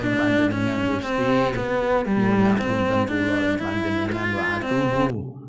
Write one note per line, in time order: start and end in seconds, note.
0.01 0.51 D4
0.51 1.02 C#4
1.02 1.53 C4
1.55 2.05 B3
2.05 2.57 G3
2.58 3.08 C4
3.08 3.58 D4
3.58 4.10 E4
4.11 4.62 F4
4.62 5.10 C4